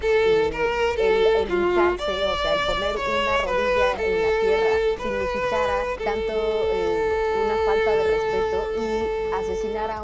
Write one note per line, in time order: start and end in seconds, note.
0.01 0.51 A4
0.52 0.96 A#4
0.96 1.46 A4
1.48 1.98 F4
1.98 2.96 D5
2.96 3.46 C#5
3.46 3.95 B4
3.97 4.96 A4
4.98 5.97 B4
5.98 9.93 A4